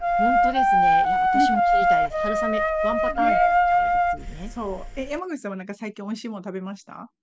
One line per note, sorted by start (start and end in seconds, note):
0.00 0.52 F5
0.53 1.03 G5
1.03 1.55 F#5
1.55 2.07 F5
2.10 3.14 D#5
3.14 4.19 F5